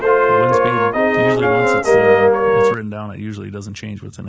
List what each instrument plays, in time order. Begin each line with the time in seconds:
0.00 tuba A3, trombone F4, trumpet C5, horn C5
0.50 tuba A#3, trumpet C#5
0.69 horn A#4
0.92 tuba C4, trombone D#4, horn G#4, trumpet D#5
1.38 trombone C#4, tuba C#4, trumpet F5
1.60 trombone C4
1.84 tuba G3, trombone A#3, horn A#4, trumpet D#5
2.33 trumpet C#5